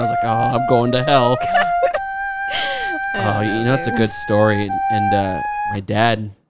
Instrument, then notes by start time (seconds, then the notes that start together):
flute
0.00 F5
0.26 G5
0.55 F5
0.83 D#5
1.38 F5
1.93 G5
4.09 G#5
4.68 G5
5.21 G#5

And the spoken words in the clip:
was like, oh, I'm going to hell. Oh, you know, it's a good story, and, and uh, my dad